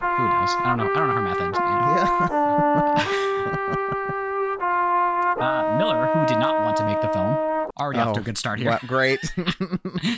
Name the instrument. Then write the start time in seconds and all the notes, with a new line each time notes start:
trombone
0.01 F4
0.78 G4
1.53 F4
2.30 D4
3.05 G4
4.60 F4
5.38 D#4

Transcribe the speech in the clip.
Who knows? I don't know. I don't know her method. You know. Yeah. Uh, Miller, who did not want to make the film, already off to a Oh, good start here, Wow, great.